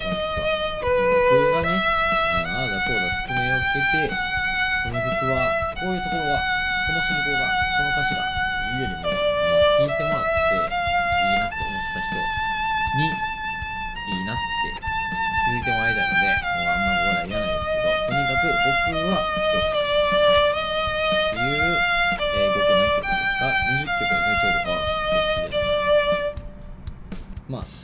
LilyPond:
\new Staff \with { instrumentName = "violin" } { \time 4/4 \tempo 4 = 73 dis''4 b'4 e''4 fis''4 | g''4 fis''4 e''4 fis''4~ | fis''2. d''4 | e''4 f''4 a''2~ |
a''4 ais''4 a''4 g''4 | f''4 dis''4 f''4 dis''4 | d''4 dis''4 f''4 d''4 | g''4 f''4 dis''4 d''4 | }